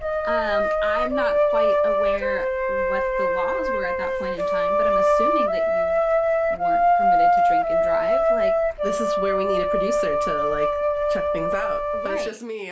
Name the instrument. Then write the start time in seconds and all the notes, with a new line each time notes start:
flute
0.00 D#5
1.10 D5
2.20 C5
4.37 D5
5.47 E5
6.58 F5
7.63 E5
8.77 D5